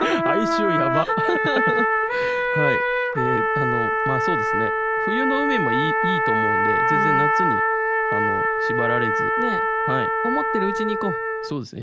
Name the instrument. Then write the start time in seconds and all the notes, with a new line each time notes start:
trumpet
0.00 E4
1.07 A4
2.09 B4
3.16 A4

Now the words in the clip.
哀愁やば。はい。えーあのまあそうですね。冬の海もいいいいと思うんで全然夏に、あの縛られず。ね。はい。思ってるうちに行こそうですね。